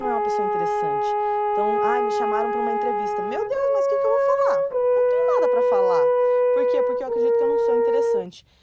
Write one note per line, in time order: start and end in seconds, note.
0.00 3.52 G#4
3.53 4.71 C#5
4.71 7.06 B4
7.06 8.24 A#4